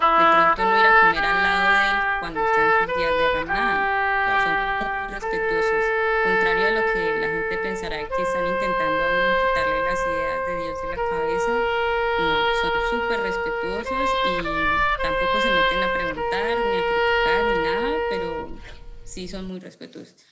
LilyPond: \new Staff \with { instrumentName = "oboe" } { \time 4/4 \tempo 4 = 104 e'4 a'4 g'2 | a'4 b'4 g'2~ | g'4 a'2.~ | a'2 c''2~ |
c''2. ais'4~ | ais'1 | c''4 d''4 c''2 | ais'1 | }